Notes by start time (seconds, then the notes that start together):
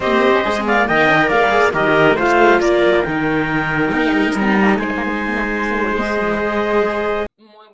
0.00 C4 G4 C5 D#5
0.43 G#3 G#4
0.67 D5 F5
0.87 D#3 A#4 D#5 G5
1.28 A#3 D5 F5
1.49 G#4
1.73 D#3 G4 A#4 D#5
2.16 A3 F4 C5 F5
2.60 A#3 A#4 D5
3.02 D#3 D#4 G5
3.91 D#4
4.35 G3 A#5
4.76 G#3 C5 G#5
5.98 G#4 D#5